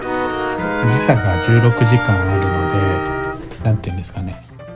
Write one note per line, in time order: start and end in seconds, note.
0.00 0.30 B3
0.00 1.69 D#4
0.00 0.57 F#4
0.00 0.56 D#5
0.30 0.58 A#3
0.57 1.12 G#3
0.57 1.13 B4
0.57 0.86 F5
0.86 0.99 F#5
0.99 1.13 G#5
1.12 2.23 A#3
1.12 3.38 A#4
1.12 1.70 F#5
1.70 2.25 D4
1.70 2.25 F5
2.27 3.38 D#3
2.27 3.38 G4
2.27 3.39 D#5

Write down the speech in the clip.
時差が16時間あるので 何て言うんですかね。